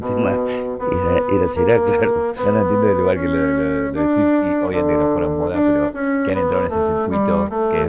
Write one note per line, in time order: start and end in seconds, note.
0.00 0.78 B2
0.78 1.55 B3
1.55 2.34 A#3
2.36 3.14 B3
3.14 3.93 C#4
3.95 4.71 D4
4.71 5.50 D3
5.53 5.92 D4
5.93 6.33 C#4
6.33 6.69 B3
6.69 7.08 A3
7.10 7.49 G3
7.49 7.87 A3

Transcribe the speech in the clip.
tema era, era Será, claro. Ya no entiendo el lugar que lo, decís y obviamente que no fueron moda, pero que han entrado en ese circuito que es